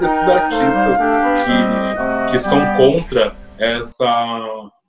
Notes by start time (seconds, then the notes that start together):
0.00 D#4 A#4 G5
0.50 A3 C5 F5
0.73 G3
0.96 A3 D4 G4
1.21 B3
1.45 G3 C4 D#5
1.94 C3 A3 F#4
2.42 G3 B3 G4 D5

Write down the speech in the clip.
esses artistas que, que são contra essa,